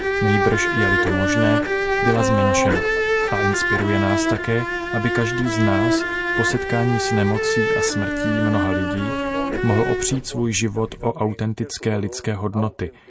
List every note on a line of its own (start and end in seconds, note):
0.00 0.52 G4
0.52 1.06 F4
1.10 1.64 D4
1.66 2.15 G4
2.15 2.70 C4
2.75 3.28 A4
3.28 3.53 G4
3.53 3.80 F4
3.81 4.36 E4
4.36 5.44 F4
5.44 5.99 E4
5.99 6.53 F4
6.54 7.35 G4
7.35 7.89 A4
7.89 8.98 D4
8.98 9.52 C#4
9.55 10.10 F#4